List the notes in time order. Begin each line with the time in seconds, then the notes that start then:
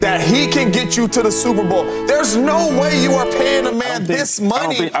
0.00 E3 E4 G#4 B4
1.06 A2 C#4 E4 A4
2.13 A3
2.40 G3
2.68 F3 D4 A4 D5
2.93 E4
3.22 A3 F4